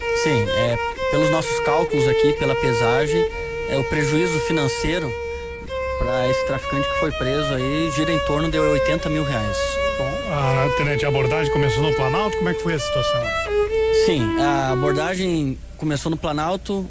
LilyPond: \new Staff \with { instrumentName = "violin" } { \time 4/4 \tempo 4 = 127 ais'4 c''8 ais'8 c''4 ais'4 | a'4 ais'4. a'8 ais'4~ | ais'1 | c''2 cis''4 dis''4 |
cis''2 c''4 cis''4~ | cis''2 b'4 a'4~ | a'2. d''4 | e''8 gis'8 a'4 e'4 fis'4 | }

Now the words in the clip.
Sim, é, pelos nossos cálculos aqui, pela pesagem, é o prejuízo financeiro para esse traficante que foi preso aí gira em torno de 80 mil reais. Bom, a tenente a abordagem começou no Planalto, como é que foi a situação aí? Sim, a abordagem começou no Planalto.